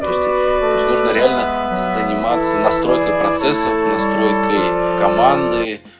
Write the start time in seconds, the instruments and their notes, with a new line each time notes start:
0.00 bassoon B3, clarinet F#4, oboe B4, flute D5
0.60 bassoon A3
1.13 bassoon G#3, clarinet B3, flute E5
1.69 bassoon F#3
2.26 bassoon E3, clarinet E4, oboe A4
2.85 oboe G#4, flute D5
3.38 bassoon A3, oboe A4, flute C#5
3.96 bassoon G3
4.52 bassoon F3, clarinet F4, flute D5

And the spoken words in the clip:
То есть, то есть нужно реально заниматься настройкой процессов, настройкой команды,